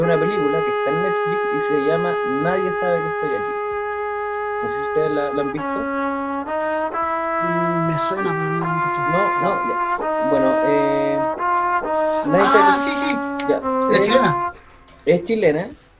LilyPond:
\new Staff \with { instrumentName = "trombone" } { \time 4/4 \tempo 4 = 132 gis'1~ | gis'1~ | gis'1~ | gis'16 cis'2 dis'4 e'8.~ |
e'2 g'4 f'4~ | f'2 dis'2~ | dis'4 f'4 dis'4 cis'4~ | cis'2 c'4 f'4 | }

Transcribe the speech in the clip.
una película que está en Netflix y se llama Nadie sabe que estoy aquí. No sé si ustedes la, la han visto. Mm, Me suena, pero no me escucho. No, no, No. ya. Bueno, eh, nadie sabe Ah, que- sí, sí. ya. La Es- chilena. Es chilena,